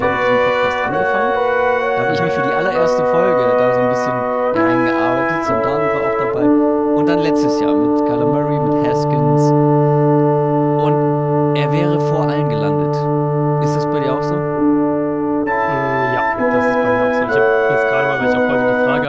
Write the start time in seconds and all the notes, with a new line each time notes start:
0.00 B3 F#4 B4 D5
0.90 A#3 C#5 F#5
1.35 B4
1.81 C#5
2.70 B3 B4 D#5
4.54 E4 G#5
5.44 C#4 A4 E5
6.34 D4 F#5
8.18 D3
8.63 D4
8.86 D3
14.58 D4
15.42 C#4 E4 A5
16.36 B3 B4 G#5
17.27 A3 C#5 F#5
18.18 B3 D#4 B4